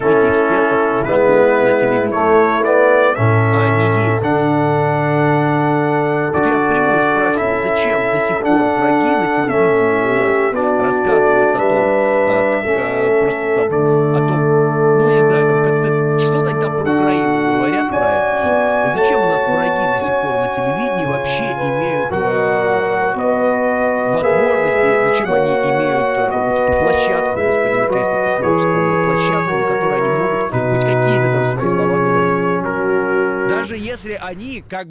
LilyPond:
<<
  \new Staff \with { instrumentName = "trumpet" } { \time 4/4 \tempo 4 = 57 a'4 b'4 cis''8 d''8 e''4 | fis''2 d''4 e''4 | fis''4 e''4 d''4 e''4~ | e''4 d''2. |
fis''4 gis''4 a''4 gis''4~ | gis''4 fis''4 dis''4 e''4 | fis''4 dis''4 e''8 dis''8 cis''4~ | cis''4 b'4 cis''4 ais'4 | }
  \new Staff \with { instrumentName = "horn" } { \time 4/4 e'2. a'4~ | a'1~ | a'4. g'8 fis'4 b'4 | a'1~ |
a'4 d''4 cis''2~ | cis''8 b'8 ais'4 b'2 | cis''4 b'2. | ais'4 fis'4 gis'4 fis'4 | }
  \new Staff \with { instrumentName = "trombone" } { \time 4/4 cis'4 b4 a8 b8 cis'4 | d'2 fis'4 e'4 | d'4 cis'4 d'2 | cis'4 a2. |
fis'1 | f'4 fis'2 gis'4 | fis'2 e'8 fis'8 gis'4 | fis'8 e'8 dis'4 cis'2 | }
  \new Staff \with { instrumentName = "tuba" } { \time 4/4 a4 gis4 a4 a,4 | d2 d'4 cis'4 | d'4 a4 b8 a8 g4 | a4 d2. |
d'4 cis'8 b8 a8 b8 cis'4 | cis4 fis4 b4 ais8 gis8 | ais4 b8 ais8 gis8 fis8 e4 | fis4 b,4 f4 fis4 | }
>>